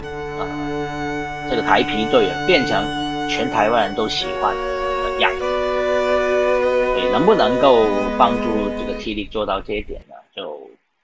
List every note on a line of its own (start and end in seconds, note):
0.00 4.20 D3
0.00 4.21 D4
0.00 4.20 A4
0.00 5.40 F#5
4.20 5.41 A#3
4.20 7.81 F#4
4.20 5.39 C#5
5.39 7.81 B3
5.39 8.99 B4
5.39 6.60 D5
6.62 9.02 D#5
7.82 9.03 G#3
7.82 9.02 B3